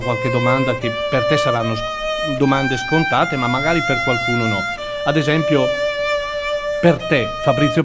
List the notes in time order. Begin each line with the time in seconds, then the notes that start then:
0.00 C5
0.81 D5
1.59 D#5
2.41 G5
3.21 F5
4.77 D5
7.00 D#5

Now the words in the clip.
qualche domanda che per te saranno domande scontate, ma magari per qualcuno no. Ad esempio, per te, Fabrizio